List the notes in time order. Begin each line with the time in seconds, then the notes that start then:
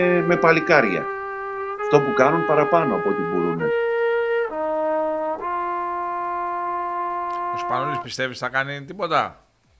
0.00 G4
1.78 G#4
3.59 A#4
4.49 D#4
5.40 F4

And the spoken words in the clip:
με παλικάρια. Αυτό που κάνουν παραπάνω από ό,τι μπορούν. Ο Σπανούλης πιστεύεις θα κάνει τίποτα;